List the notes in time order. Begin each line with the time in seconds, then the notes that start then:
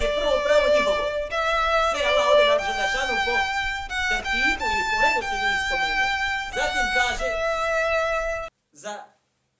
0.00 D5
1.30 E5
1.94 D5
2.58 G5
3.89 F#5
4.24 G5
4.59 A5
5.21 G5
6.52 F#5
7.18 E5